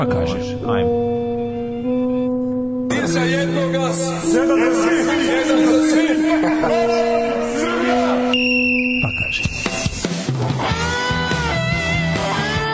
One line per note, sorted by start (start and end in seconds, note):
0.00 0.60 B3
0.63 1.83 A#3
1.83 3.02 B3
3.02 4.22 E3
4.23 5.39 E4
5.39 6.59 D#4
6.62 7.80 A#3
7.80 9.00 B3